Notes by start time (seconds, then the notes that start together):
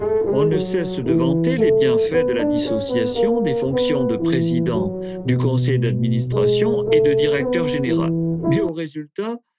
0.00 A3
0.26 G#3
0.51 F#3
1.05 E3
1.57 A3
2.12 B3
2.38 D4
2.65 C#4
2.88 B3
3.15 A#3
3.72 B3
4.18 E3
4.73 F#3
5.25 B2
6.32 G#3
6.85 A3
7.38 B3
7.85 E3
8.43 E4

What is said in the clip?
on ne cesse de vanter les bienfaits de la dissociation des fonctions de président du conseil d'administration et de directeur général. Mais au résultat,